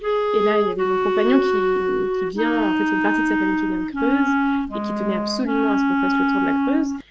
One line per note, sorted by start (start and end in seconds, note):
0.00 0.76 G#4
0.76 2.32 F#4
2.34 3.90 D#4
3.91 4.68 C#4
4.68 5.44 G#3
5.44 7.00 C#4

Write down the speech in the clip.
Et là, il y avait mon compagnon qui, qui vient, en fait, il y a une partie de sa famille qui vient de Creuse et qui tenait absolument à ce qu'on fasse le tour de la Creuse.